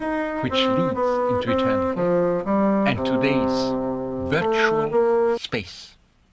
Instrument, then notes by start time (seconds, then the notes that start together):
bassoon
0.00 D#4
0.50 C4
0.94 B3
1.46 C4
1.95 F3
2.45 G3
2.94 C3
4.38 A3
4.91 A#3